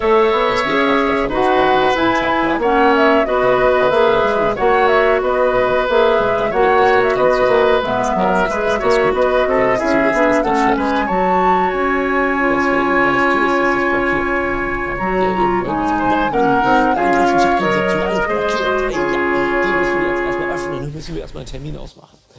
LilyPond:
<<
  \new Staff \with { instrumentName = "flute" } { \time 4/4 \tempo 4 = 92 e''2 fis''4 gis''4 | fis''8 e''8 dis''4 e''4 fis''8 e''8 | dis''4 e''4 fis''8. e''16 dis''4 | e''2 dis''4 e''4 |
fis''8 gis''8 a''4 gis''2~ | gis''2. ais''4 | gis''4 fis''4 f''4 dis''4~ | dis''4 cis''2. | }
  \new Staff \with { instrumentName = "oboe" } { \time 4/4 cis''2 b'2 | cis''4 b'2 cis''4 | b'2 cis''4 b'4~ | b'8 ais'8 b'8 cis''8 b'8 a'8 gis'4 |
a'8 b'8 cis''2.~ | cis''1~ | cis''8 c''8 ais'4 gis'8 cis''4~ cis''16 ais'16 | c''4 gis'2. | }
  \new Staff \with { instrumentName = "clarinet" } { \time 4/4 a'4 gis'4 fis'4 e'4 | cis'4 fis'4 gis'4 fis'4~ | fis'4 gis'4 fis'2 | b4 gis'8 fis'4. e'8 d'8 |
cis'4 fis'2 f'4~ | f'2. fis'8 f'8 | dis'4 cis'8 dis'8 f'4 ais'4 | gis'8 fis'8 f'2. | }
  \new Staff \with { instrumentName = "bassoon" } { \time 4/4 a8 b8 cis'4 dis'4 e'4 | ais4 b4 ais8 gis8 ais4 | b4 ais8 gis8 ais4 b8 ais8 | gis8 fis8 gis8 ais8 b8 c'8 cis'8 b8 |
a8 gis8 fis4 cis'2~ | cis'2. fis4 | gis4 ais8 c'8 cis'4 fis4 | gis4 cis2. | }
>>